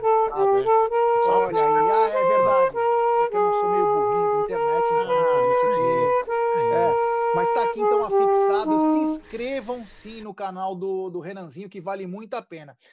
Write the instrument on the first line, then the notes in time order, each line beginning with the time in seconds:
saxophone
0.00 A4
0.33 G4
0.62 A4
0.88 A#4
1.50 A4
2.12 C5
2.72 A#4
3.29 G#4
4.49 A#4
5.05 B4
6.26 A#4
7.75 G#4
8.05 G4
8.62 D#4